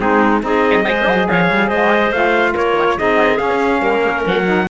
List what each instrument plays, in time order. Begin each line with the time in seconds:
0.00 cello G#3, saxophone C4, clarinet D#4, trumpet G#4
0.41 cello C4, saxophone D#4, clarinet G#4, trumpet D#5
0.85 cello G#3, saxophone G#4, clarinet C5
1.06 cello F#3
1.28 cello F3, clarinet C#5, trumpet F5
1.50 cello G3
1.67 cello G#3, clarinet C5, trumpet D#5
2.11 cello A3, saxophone F4, trumpet F5
2.52 cello A#3, clarinet A#4, trumpet C#5
2.97 cello C4, saxophone D#4, clarinet G#4, trumpet D#5
3.36 saxophone C#4, cello C#4, trumpet F5
3.80 cello A#3, clarinet A#4
4.26 cello F#3, trumpet F#5
4.45 saxophone D#4